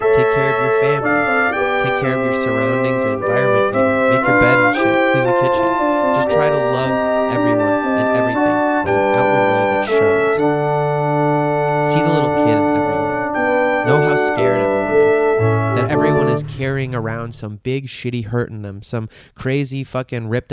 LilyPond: <<
  \new Staff \with { instrumentName = "trumpet" } { \time 4/4 \tempo 4 = 117 e''2 f''4 g''4 | e''2~ e''16 d''4 e''8.~ | e''16 f''4 g''4 a''4.~ a''16~ | a''16 ais''2~ ais''8 a''4~ a''16~ |
a''4~ a''16 g''2 e''8.~ | e''16 fis''2.~ fis''8.~ | fis''2 g''4 fis''4 | e''2. d''4 | }
  \new Staff \with { instrumentName = "horn" } { \time 4/4 cis''2 d''2 | c''2~ c''16 b'4 c''8.~ | c''16 b'4 c''2 d''8.~ | d''4~ d''16 dis''4 d''4 dis''8.~ |
dis''16 d''4 b'2 a'8.~ | a'1~ | a'2 b'4 fis'4 | b'4 a'4. g'8 fis'4 | }
  \new Staff \with { instrumentName = "trombone" } { \time 4/4 a'2. g'4~ | g'1~ | g'16 f'4 g'4 f'4.~ f'16~ | f'16 g'2.~ g'8.~ |
g'16 fis'4 d'2 cis'8.~ | cis'16 d'2.~ d'8.~ | d'1~ | d'2 cis'4 a4 | }
  \new Staff \with { instrumentName = "tuba" } { \time 4/4 a2 d'8 c'8 b4 | c'2~ c'16 g4 c'8.~ | c'16 d'4 e'4 f'8 e'8 d'8 c'16~ | c'16 ais4 c'4 d'4 c'8.~ |
c'16 d'4 g2 a8.~ | a16 d2.~ d8. | d'4 cis'4 b4 a4 | g4 a4 a,4 d4 | }
>>